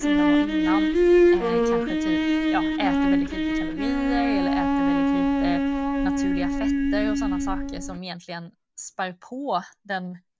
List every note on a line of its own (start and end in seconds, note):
0.02 0.47 D4
0.47 0.94 D#4
0.94 1.40 F4
1.40 1.86 A#3
1.86 2.79 D#4
2.79 3.26 C#4
3.31 3.76 D#4
3.76 7.98 C#4